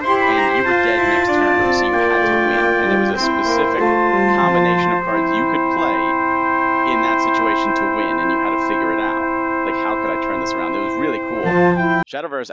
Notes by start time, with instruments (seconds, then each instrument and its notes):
0.00 double bass E4, saxophone G4, trumpet C5, clarinet C6
0.19 clarinet B5
0.35 clarinet A#5
0.52 clarinet C6
0.64 saxophone F4, double bass F4, clarinet A5
0.96 double bass E4
1.27 double bass D4, trumpet D5
1.61 double bass C4
1.91 double bass A#3, clarinet G5
2.21 double bass A3
2.52 double bass A#3
2.83 double bass G3
3.15 double bass C4, saxophone E4, trumpet C5
3.45 double bass A#3
3.76 double bass A3, saxophone F4, clarinet A5
4.10 double bass G3
4.40 double bass F3
5.02 double bass C4, saxophone E4, clarinet G5
11.44 double bass F3, saxophone F4, clarinet A5
11.75 saxophone E4, clarinet G5